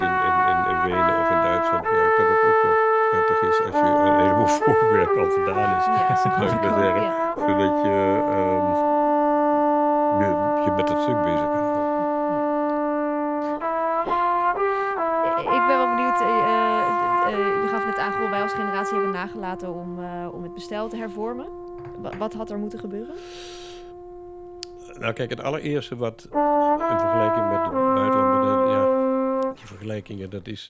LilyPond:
\new Staff \with { instrumentName = "trombone" } { \time 4/4 \tempo 4 = 65 fis'4 e'4 a'2 | d'4 a'8 g'8 fis'4 e'4 | d'1~ | d'2~ d'8. e'8 f'8 g'16~ |
g'16 e'8 f'2 g'4~ g'16~ | g'8. f'2.~ f'16~ | f'1~ | f'8 d'8 e'4 c'2 | }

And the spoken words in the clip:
in, in, in Wenen of in Duitsland werk, dat het ook wel prettig is als je een heleboel voorwerk al gedaan is. Ja, zou ik maar zeggen. Ja. Zodat je um, je, je met het stuk bezig kan houden. Ja. Ik ben wel benieuwd. Uh, uh, je gaf net aan, goh, wij als generatie hebben nagelaten om, uh, om het bestel te hervormen. Wat, wat had er moeten gebeuren? Nou, kijk, het allereerste wat in vergelijking met het buitenland, ja, die vergelijkingen, dat is,